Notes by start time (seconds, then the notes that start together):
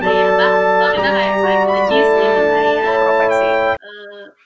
0.00 F#3 A4 D5 A5
0.96 G3 G4 A#5
1.42 F#4
1.67 B5
1.89 A3 E4 A5
2.36 D4
2.84 E4 C#5
3.29 G5